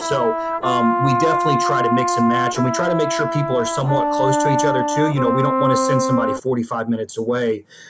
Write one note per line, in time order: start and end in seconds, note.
0.00 0.62 E4
0.62 2.55 F4
2.55 3.84 E4
3.87 5.14 D4
5.14 6.40 C4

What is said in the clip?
So um, we definitely try to mix and match, and we try to make sure people are somewhat close to each other, too. You know, we don't want to send somebody 45 minutes away